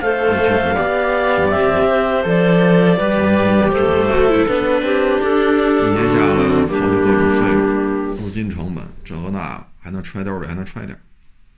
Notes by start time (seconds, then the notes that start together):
0.00 A3 A4 C5 F5
0.75 B3 G4 D5
1.49 C4 E5
1.87 C5
2.23 F3 A4 D5
2.97 G3 G4 B4
3.70 A3 A4 C5
4.10 F#4
4.29 E4
4.47 B3 D4 B4
4.82 C4 G4
5.22 D4 A4
5.93 D3 F#4
6.34 C4
6.67 G3 A#3 D4 G4